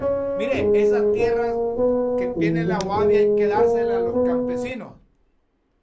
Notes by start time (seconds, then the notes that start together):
0.00 C#4
0.57 G#3
1.18 A#3
1.76 B3
2.35 E3
2.65 F#3
2.95 G#3
3.55 A#3
4.12 B3